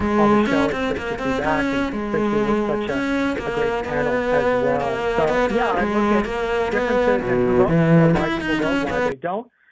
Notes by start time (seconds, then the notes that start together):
0.00 G#3
0.46 C#4
0.72 C4
0.97 A#3
1.18 C4
1.44 C#4
1.92 G#3
2.88 C#4
3.38 A#3
3.84 B3
4.80 A#3
5.28 B3
5.50 A#3
5.79 G#3
6.24 A#3
6.72 B3
7.21 B2
7.67 E3
8.19 E4
8.40 D#4
8.62 C#4
8.90 B3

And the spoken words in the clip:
on the show. It's great to be back and great to be with such a, a great panel as well. So, yeah, I look at differences in who votes, or why people vote, why they don't,